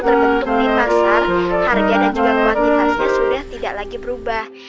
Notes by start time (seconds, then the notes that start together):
0.00 A#3 C#4 A#4 F#5
0.42 A3 C4 C5 F5
0.64 D#5
0.84 A#3 F4 A#4 D5
1.26 F3 C5
1.50 A4 D5
1.69 G3 D#4 A#4 D#5
1.91 D4 G5
2.11 A3 C4 C5 F5
2.33 D#5
2.53 A#3 D4 A#4 D5
2.96 D#3 G4 C5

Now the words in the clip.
terbentuk di pasar, harga dan juga kuantitasnya sudah tidak lagi berubah.